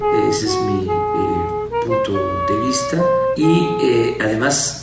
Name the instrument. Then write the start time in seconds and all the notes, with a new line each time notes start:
saxophone
0.00 G#4
0.43 F#4
0.85 G#4
1.70 A#4
1.88 C5
2.12 C#5
2.96 C5
3.38 G#4